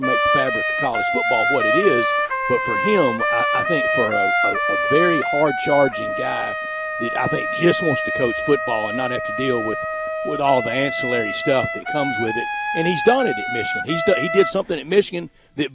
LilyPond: \new Staff \with { instrumentName = "trumpet" } { \time 4/4 \tempo 4 = 132 d''4 dis''4 f''4. dis''8 | d''4 c''2 d''4 | dis''4 f''4 d''4. f''8 | fis''4 dis''2.~ |
dis''1~ | dis''2. e''4~ | e''2 fis''4 gis''4~ | gis''4 fis''4. e''4. | }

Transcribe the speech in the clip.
Make the fabric of college football what it is. But for him, I, I think for a, a, a very hard charging guy that I think just wants to coach football and not have to deal with with all the ancillary stuff that comes with it. And he's done it at Michigan. He's done, he did something at Michigan that